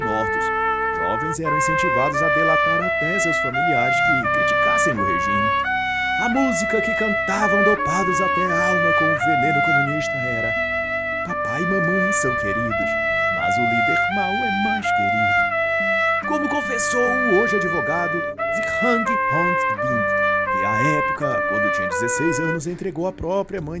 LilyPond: \new Staff \with { instrumentName = "trumpet" } { \time 4/4 \tempo 4 = 85 a'2 c''4 d''4 | e''4 f''4 d''4 cis''4 | fis''4 e''4. d''8 cis''4 | d''4 f''4 e''2 |
d''2 e''4 f''4 | g''4 f''4 e''4 d''4~ | d''2 e''4 c''4 | d''4 c''4 d''4 b'4 | }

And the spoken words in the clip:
mortos. Jovens eram incentivados a delatar até seus familiares que criticassem o regime. A música que cantavam dopados até a alma com o veneno comunista era Papai e mamãe são queridos, mas o líder mau é mais querido. Como confessou o hoje advogado Zhang Hongbing, que à época, quando tinha 16 anos, entregou a própria mãe